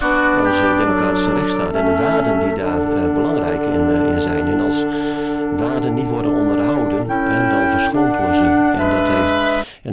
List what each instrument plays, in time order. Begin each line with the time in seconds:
0.00 bassoon B3, clarinet D4, oboe F#4, flute D5
0.44 oboe G4
0.85 bassoon F#3, oboe A4
1.70 bassoon A3, clarinet C#4, flute E5
2.57 bassoon D3, clarinet D4, flute F#5
6.20 bassoon D4
7.06 bassoon C#4, clarinet E4, flute G5
7.91 bassoon D4, clarinet D4, flute F#5
8.77 bassoon G#3, oboe B4, flute E5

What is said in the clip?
onze democratische rechtsstaat en de waarden die daar eh, belangrijk in, eh, in zijn. En als waarden niet worden onderhouden, hè, dan verschrompelen ze. En, dat heeft, en